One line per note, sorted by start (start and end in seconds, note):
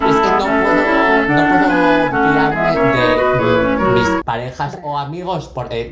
0.00 0.22 A3
0.00 0.21 C#4
0.00 0.41 E4
0.00 0.42 A4
0.23 0.43 G#3
0.23 0.43 B3
0.43 0.63 A3
0.43 0.64 C#4
0.43 1.68 A4
0.43 1.27 E5
0.63 0.84 B3
0.63 0.84 D4
0.84 1.06 C#4
0.84 1.05 E4
1.06 1.28 A3
1.06 1.27 C#4
1.27 1.48 D4
1.27 2.09 D4
1.27 1.69 F#5
1.48 1.69 C#4
1.68 2.10 B3
1.68 2.10 B4
1.68 2.11 G#5
2.09 2.52 A3
2.09 2.51 C#4
2.09 2.50 F#4
2.09 2.54 F#5
2.50 2.74 G#3
2.50 2.74 B3
2.50 2.71 G#4
2.50 2.96 E5
2.74 2.94 A#3
2.74 2.95 C#4
2.74 3.17 C#5
2.94 3.36 B3
2.94 3.16 D#4
2.94 3.38 D#5
3.16 3.37 F#4
3.16 3.78 B4
3.38 3.79 E3
3.38 3.58 G#4
3.38 4.22 C#5
3.58 3.79 C#4
3.78 4.21 F#3
3.78 4.01 F#4
3.78 4.20 A#4
4.01 4.22 E4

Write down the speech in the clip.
Es que no puedo no puedo fiarme de mm, mis parejas o amigos por eh,